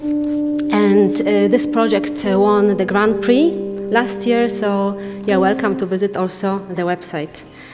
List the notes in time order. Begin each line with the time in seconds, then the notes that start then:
0.00 D4
2.22 B3
3.06 G3
5.27 C4